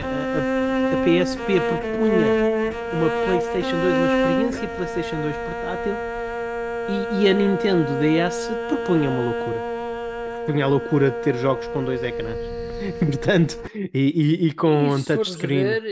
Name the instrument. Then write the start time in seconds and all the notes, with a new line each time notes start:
cello
0.02 C4
1.36 A#3
1.82 A3
2.71 A#3
3.61 C4
4.55 A#3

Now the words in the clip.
A, a, a, PSP propunha uma PlayStation 2, uma experiência PlayStation 2 portátil, e, e a Nintendo DS propunha uma loucura. Propunha a loucura de ter jogos com dois ecrãs. Portanto, e, e com e touchscreen.